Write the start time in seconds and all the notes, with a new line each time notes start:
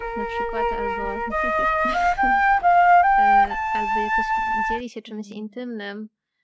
0.00 A#4
1.30 D#5
1.93 F5
2.16 G5
2.61 F5
3.02 G5
3.48 A5